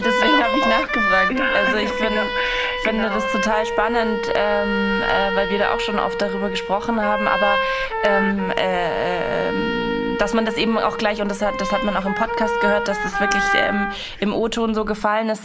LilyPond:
\new Staff \with { instrumentName = "oboe" } { \time 4/4 \tempo 4 = 137 b'4 c''4 d''4 c''4 | b'2. c''4 | ais'1~ | ais'1 |
c''2 a'4 ais'4~ | ais'1~ | ais'2 c''4. gis'8 | ais'4. gis'8 g'2 | }